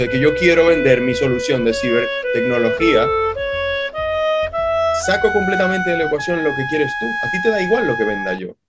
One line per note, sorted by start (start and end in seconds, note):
0.04 1.69 B4
1.69 2.23 C#5
2.23 2.78 B4
2.78 3.34 A4
3.35 3.91 C#5
3.93 4.49 D#5
4.51 5.02 E5
5.02 6.14 F#5
6.17 8.39 G#5